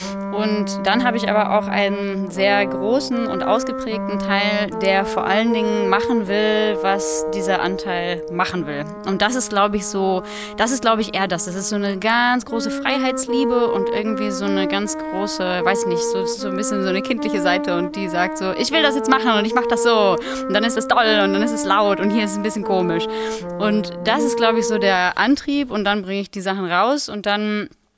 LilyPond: \new Staff \with { instrumentName = "bassoon" } { \time 4/4 \tempo 4 = 77 g2. c4 | c'4 g4 a4 ais4 | dis2. gis4~ | gis1 |
cis'8 c'8 ais4 c'8 d'8 dis'4 | ais4 c'4 d'4 dis'4 | a4 ais4 c'4 d'4 | dis'4 a4 f4 ais4 | }